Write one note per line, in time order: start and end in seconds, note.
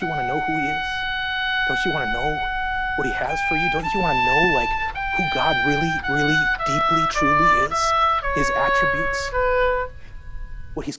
0.00 3.28 F#5
3.28 3.83 G5
3.83 4.93 A5
4.94 6.03 G5
6.03 6.58 F#5
6.58 7.13 E5
7.14 7.69 D5
7.70 8.22 E5
8.22 9.32 C#5
9.32 9.87 B4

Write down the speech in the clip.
you want to know who He is? Don't you want to know what He has for you? Don't you want to know, like, who God really, really, deeply, truly is? His attributes? What He's